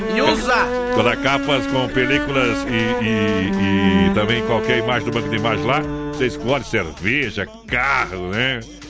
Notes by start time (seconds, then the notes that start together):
0.00 A3
0.40 B3
1.13 C#4
1.92 D4
2.29 C#4
2.70 B3
3.04 A3
3.46 G3
4.16 A3
4.94 D3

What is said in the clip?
E usar. Toda capas com películas e, e- e também qualquer imagem do banco de imagem lá. Você escolhe cerveja, carro, né?